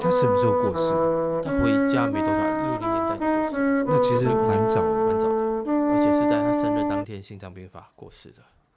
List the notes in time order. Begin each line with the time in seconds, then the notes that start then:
0.00 B3
0.72 E3
1.44 C#4
2.11 D#4
2.80 E4
3.20 D#4
3.51 C#4
3.85 B3
4.24 A3
5.64 D4